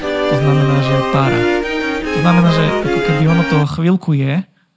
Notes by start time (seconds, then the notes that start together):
0.00 B3 D4 G4 D5
0.39 C4 D#5
0.83 G4 C5
1.21 D4 F4 A#4 F5
1.62 D#4 G5
1.81 C#4
2.04 C4 G#4 G#5
2.24 A#3 A#4
2.42 G#3 G#4 C5 D#5
2.64 F#4 A#4
2.82 C#4 F4 G#4 F5
3.04 C4 D#4
3.25 A#3 C#4 A#4 G5